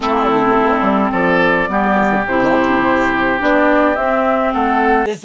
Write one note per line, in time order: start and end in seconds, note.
0.00 0.81 A3
0.00 1.68 C4
0.00 1.11 E4
0.00 1.12 A4
0.81 1.09 G3
1.11 1.69 F3
1.11 1.68 A4
1.11 2.25 D5
1.68 2.25 G3
1.68 2.24 B3
1.68 4.53 G4
2.26 3.39 C3
2.26 3.38 E4
2.26 3.40 C5
3.38 3.96 B3
3.38 3.95 D4
3.38 3.95 D5
3.95 4.53 C4
3.95 5.06 C4
3.95 4.52 E5
4.52 5.06 A3
4.52 5.06 A4
4.52 5.06 F#5